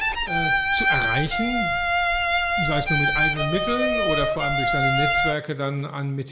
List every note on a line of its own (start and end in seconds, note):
0.00 0.12 A5
0.14 0.27 A#5
0.27 1.26 G5
1.30 2.85 F5
2.85 3.35 G5
3.36 4.35 D#5
4.39 5.34 F5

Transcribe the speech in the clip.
äh, zu erreichen sei es nur mit eigenen Mitteln oder vor allem durch seine Netzwerke dann an mit